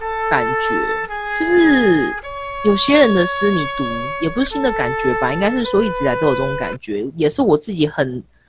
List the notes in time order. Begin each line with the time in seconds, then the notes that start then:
0.00 A4
1.08 G#4
2.23 C#5
4.50 A4
5.63 B4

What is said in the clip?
感觉，就是有些人的诗你读，也不是新的感觉吧，应该是说一直以来都有这种感觉，也是我自己很